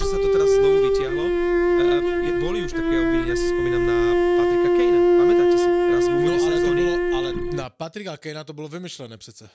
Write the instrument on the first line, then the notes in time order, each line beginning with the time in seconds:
viola
0.00 G4
1.08 F4
2.72 E4
3.27 F4